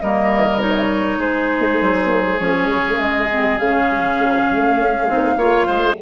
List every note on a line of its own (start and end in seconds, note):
0.00 1.17 G3
0.00 0.59 A#3
0.00 1.18 A#4
0.00 0.59 D#5
0.59 2.37 D#4
0.59 1.20 C#5
1.17 1.77 G#3
1.17 5.34 G#4
1.17 2.38 C5
1.81 2.39 F#3
2.38 2.69 F3
2.38 3.28 C#4
2.38 2.98 C#5
2.69 2.99 C#3
2.99 3.58 G#3
2.99 3.58 D#5
3.30 3.60 C4
3.58 4.77 C#3
3.58 5.08 C#4
3.58 5.94 F5
4.77 5.07 C#4
5.08 5.36 C4
5.08 5.37 D#4
5.36 5.65 A#3
5.36 5.94 F4
5.36 5.66 C#5
5.66 5.94 G#3
5.66 5.94 C5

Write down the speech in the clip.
Это важно. Ему сегодня не нужна жертва козлов и тельцов. Ему не нужна жертва людей.